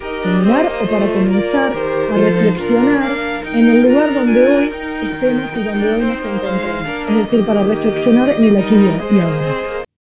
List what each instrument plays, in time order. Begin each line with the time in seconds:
0.00 cello D#4, viola G4, violin A#4 D#5
0.22 cello D4
0.43 cello C4, violin C5
0.64 cello A#3
0.84 cello A3, viola F4
1.27 cello A#3, violin A#4 D5
1.72 cello D#3, viola G4, violin C5
2.12 cello F3, viola F4, violin A4
2.34 viola D#4
2.55 cello A#2, viola D4, violin F4 A#4
2.97 cello A#3, violin A#4 F5
3.42 viola D#4, cello D#4, violin G5
3.83 cello D4, viola F4, violin A#5
4.09 viola D#4
4.26 viola F4, violin G#5
4.70 cello D#4, viola D#4, violin G5
5.12 cello D#3
5.56 cello D#4
5.78 cello D4
5.98 cello C4, violin C5
6.22 cello A#3
6.43 cello G#3, violin F5
6.84 cello A#3, viola D4, violin A#4
7.06 violin D#5
7.27 cello D#3, viola A#3, violin G4
8.56 cello G3, viola D#4, violin A#4
8.98 cello G#3, viola G#4, violin C5
9.23 cello A#3
9.43 cello C4
9.65 cello A#3